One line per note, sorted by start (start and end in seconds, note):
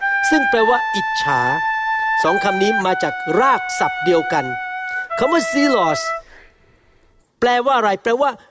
0.00 0.57 G5
0.57 2.26 A5
2.26 2.83 G5
2.85 5.09 F#5
5.09 6.22 E5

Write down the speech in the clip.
ซึ่งแปลว่าอิจฉาสองคำนี้มาจากรากศัพท์เดียวกัน คำว่า zealous แปลว่าอะไร แปลว่า